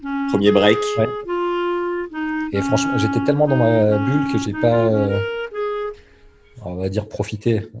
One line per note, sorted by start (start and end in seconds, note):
0.00 0.42 C#4
0.43 1.25 G#4
1.25 2.08 F4
2.09 2.50 D#4
2.50 3.43 C#4
3.43 3.84 D#4
3.86 4.49 C#4
4.50 4.70 D#4
4.70 4.90 F4
4.90 5.07 C#4
5.07 5.49 A#4
5.51 5.93 G#4